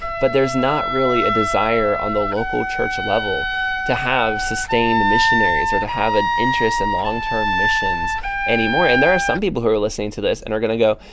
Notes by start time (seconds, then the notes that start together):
0.00 E5
2.36 F#5
4.68 A5
5.87 A#5
7.04 A5
8.22 G5